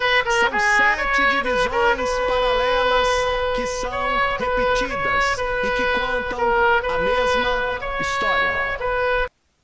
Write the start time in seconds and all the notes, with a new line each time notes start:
0.00 B4
0.25 A#4
0.51 G#4
0.97 C#5
1.44 B4
1.71 A#4
1.97 B4
3.91 C#5
4.39 B4
4.89 C#5
5.37 B4
6.37 A#4
6.82 B4
7.80 C#5
8.79 B4